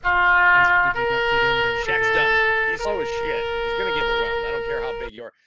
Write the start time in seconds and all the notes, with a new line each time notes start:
0.03 F4
0.94 A#4
1.86 A4
2.79 A#4